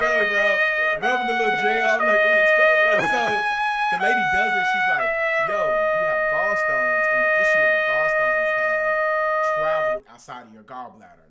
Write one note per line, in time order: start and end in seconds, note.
0.00 1.00 D#5
1.01 1.99 F#5
1.99 2.99 D#5
2.99 3.99 G#5
4.00 4.99 F#5
4.99 5.48 E5
5.48 9.98 D#5